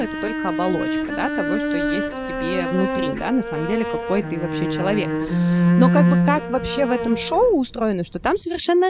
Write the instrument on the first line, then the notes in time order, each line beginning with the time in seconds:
cello
0.00 D#4
1.08 D4
2.11 C4
3.18 A#3
4.22 D#3
5.29 F3
6.36 A#3